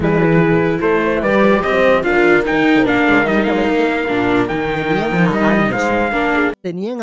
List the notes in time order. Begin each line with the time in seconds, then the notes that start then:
0.00 E3 E4 G#4 B4
0.80 A3 A4 C5
1.03 C5
1.21 G3 G4 B4 D5
1.62 C4 C5 D#5
2.03 D4 F4 A#4 F5
2.45 D#4 G5
2.84 A#3 D4 F5
3.07 G#3
3.24 G3 D#4 D#5
3.43 G#3 F5
3.68 A#3
4.08 A#2 D4
4.47 D#3 D#4 G5
5.11 F3
5.30 G3 D#5
5.71 G#3 C5 F5
6.11 A#3 D4 A#4
6.33 G#4